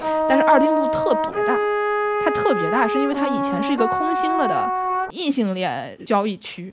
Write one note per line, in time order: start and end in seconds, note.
0.00 1.32 D#4
1.32 3.13 G#4
3.13 3.77 C#4
3.77 5.09 F#4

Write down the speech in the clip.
但是二丁目特别大，它特别大，是因为它以前是一个空心了的异性恋交易区。